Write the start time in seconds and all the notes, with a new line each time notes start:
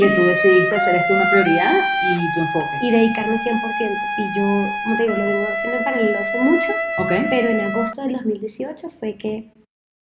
0.00 D#5
0.75 F5
1.45 G5
2.17 G#5
5.07 E5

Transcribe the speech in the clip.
que tú decidiste hacer esto una prioridad y tu enfoque. Y dedicarme 100%. Sí, yo, como te digo, lo vengo haciendo en paralelo hace mucho, ¿Ok? pero en agosto del 2018 fue que